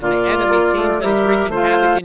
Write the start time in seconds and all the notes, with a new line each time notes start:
0.00 A#2 F4 D5
0.48 A#3
0.76 A3
1.01 G3 G4 A#4 E5
1.47 A3 F4 C5
1.55 F5